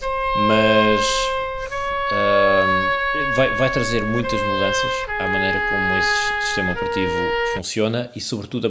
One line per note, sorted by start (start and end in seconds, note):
0.01 1.69 C5
1.69 4.23 C#5
4.23 5.07 C5
5.07 6.75 G#4
6.75 7.59 A#4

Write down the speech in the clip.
mas ahm, vai, vai trazer muitas mudanças à maneira como esse sistema operativo funciona e, sobretudo, a